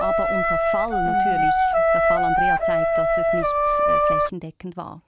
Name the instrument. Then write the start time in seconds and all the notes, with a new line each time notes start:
flute
0.00 E5
0.89 F#5
1.73 E5
2.16 F#5
2.36 G5
2.59 E5
3.42 D5